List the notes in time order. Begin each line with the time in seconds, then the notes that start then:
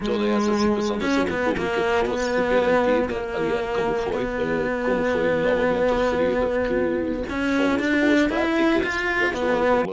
0.00 G#3
1.01 C#4
1.29 B3
1.57 A#3
2.05 B3
3.09 A#3
4.12 B3
7.29 C#4
7.79 D4
8.29 E4
8.83 F4
9.33 B3